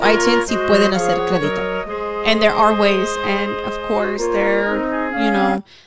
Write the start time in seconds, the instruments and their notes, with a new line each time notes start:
0.00 bassoon A#3, clarinet F4, oboe A#4, flute C#5
0.47 bassoon G#3, clarinet F#4, oboe C5, flute D#5
0.69 bassoon F#3
0.93 bassoon F3, clarinet G#4, oboe C#5, flute F5
1.16 flute F#5
1.39 bassoon F#3, clarinet A#4, flute D#5
1.85 bassoon G#3, clarinet G#4, oboe C5
3.94 clarinet F#4
4.17 bassoon A#3, clarinet F4, flute C#5
4.39 oboe A#4
4.62 clarinet D#4, flute D#5
4.69 bassoon C4
4.90 oboe G#4
5.09 clarinet C#4, bassoon C#4, flute F5
5.33 clarinet C4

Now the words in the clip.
ITIN sí pueden hacer crédito. and there are ways and of course there you know